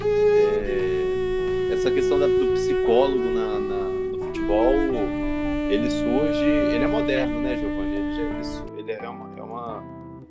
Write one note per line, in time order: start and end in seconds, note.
0.00 0.60 G#4
0.65 4.34 F#4
4.34 4.92 E4
4.92 8.63 D4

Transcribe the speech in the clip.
é, essa questão da, do psicólogo na, na, no futebol ele surge, ele é moderno, né, Giovanni? Ele, já, ele, ele é, uma, é uma